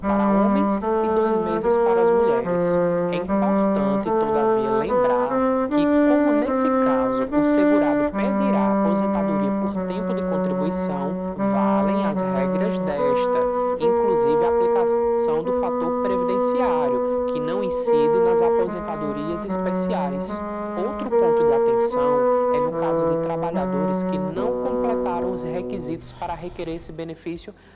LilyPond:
\new Staff \with { instrumentName = "bassoon" } { \time 4/4 \tempo 4 = 74 g4 a4 ais4 f4 | g4 a4 b8 c'8 d'4 | c'4 d'4 g2 | fis2 g4 fis4 |
b4 ais2 b4~ | b2 ais4 gis4 | fis4 gis4 ais4 b4 | e4 fis4 b,2 | }